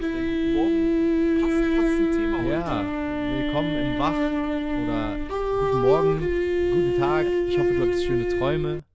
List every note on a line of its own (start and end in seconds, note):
0.00 2.65 E4
2.65 5.29 D4
5.29 6.18 G4
6.19 8.80 F4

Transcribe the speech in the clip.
Dein guten Morgen passt fast zum Thema heute. Ja, willkommen im Wach oder guten Morgen, guten Tag. Ich hoffe, du hattest schöne Träume.